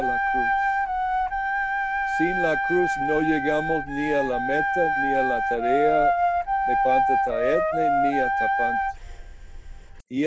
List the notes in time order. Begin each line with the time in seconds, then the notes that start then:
0.00 G5
0.86 F#5
1.30 G5
3.86 G#5
4.30 G5
5.57 F5
6.45 G5
7.29 D#5
7.72 F5
8.11 G5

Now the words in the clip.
a la cruz. Sin la cruz no llegamos ni a la meta, ni a la tarea de Pantataetne, ni a Tapanta. Y